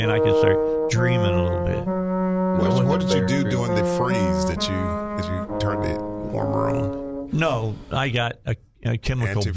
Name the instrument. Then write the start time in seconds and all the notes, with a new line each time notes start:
bassoon
0.00 D#3
0.94 F3
1.84 F#3
3.64 F3
4.07 F#3
4.55 G#3
5.48 G#2
6.35 C#3